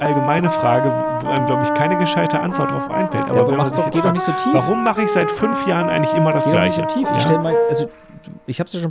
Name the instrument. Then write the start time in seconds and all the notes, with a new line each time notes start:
trombone
0.00 D4
0.43 D#4
1.23 D4
2.50 C#4
2.90 D#4
3.10 C#4
3.28 B3
3.53 C#4
3.71 D#4
3.95 E4
4.15 F#4
4.95 G#4
5.38 C#4
5.78 D#4
7.04 D4
7.46 A#3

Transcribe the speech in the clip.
allgemeine Frage, wo einem glaube ich keine gescheite Antwort darauf einfällt. Aber, ja, aber wenn man sich doch, jetzt fragt, doch nicht so tief. Warum mache ich seit fünf Jahren eigentlich immer das geh Gleiche? Doch nicht so tief. Ich ja? stelle mein, also ich habe es ja schon